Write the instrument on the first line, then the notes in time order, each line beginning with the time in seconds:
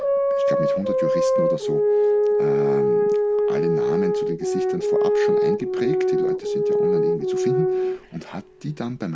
horn
0.00 C#5
0.83 C5
1.59 G#4
4.39 F#4
4.79 G#4
5.59 F#4
6.41 G#4
7.19 F#4